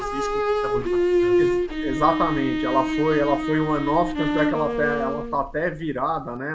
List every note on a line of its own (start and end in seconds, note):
0.00 0.82 G#4
0.84 1.66 F4
1.70 4.15 D#4
4.15 4.54 D4
4.54 5.36 A#3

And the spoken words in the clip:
Foi isso que acabou impactando. Ex exatamente, ela foi, ela foi um one-off, tanto é que ela até ela tá até virada, né?